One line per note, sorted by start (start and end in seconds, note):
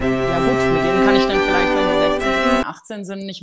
0.00 0.86 C3
0.00 1.31 C4
0.00 2.63 G4
0.00 1.32 E5
0.86 1.30 C4
1.31 2.20 B3
1.31 2.20 D4
1.31 1.75 G5
1.75 2.19 D5
2.19 2.42 C4
2.19 2.63 C4
2.19 2.63 E5
2.42 2.63 B3